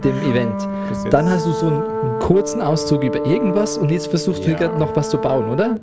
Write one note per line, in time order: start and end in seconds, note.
0.00 1.15 G3
1.15 2.29 A3
2.29 4.59 D3
4.60 5.76 A3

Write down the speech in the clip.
dem Event. Dann hast du so einen, einen kurzen Auszug über irgendwas und jetzt versuchst du Ja. gerade noch was zu bauen, oder?